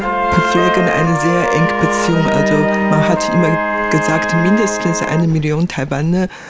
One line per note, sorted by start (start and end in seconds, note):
0.00 1.05 A3
0.00 2.12 F4
0.00 1.06 C5
0.00 0.53 F5
0.55 1.05 D#5
1.05 1.57 A#3
1.05 3.18 A#4
1.05 2.11 D5
1.60 2.11 G#3
2.11 3.16 G3
2.11 5.27 D#4
2.11 3.16 D#5
3.16 5.28 G#3
3.16 5.29 G#4
3.16 5.26 C5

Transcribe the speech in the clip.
pflegen eine sehr enge Beziehung. Also man hat immer gesagt, mindestens eine Million Taiwaner